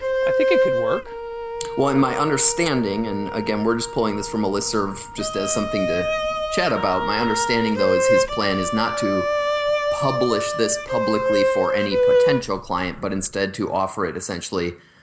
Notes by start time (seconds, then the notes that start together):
0.00 C5
1.04 A#4
5.18 D#5
6.73 A#4
7.75 C5
8.28 D5
10.88 C5
11.90 B4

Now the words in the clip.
I think it could work. Well, in my understanding, and again, we're just pulling this from a listserv just as something to chat about. My understanding, though, is his plan is not to publish this publicly for any potential client, but instead to offer it essentially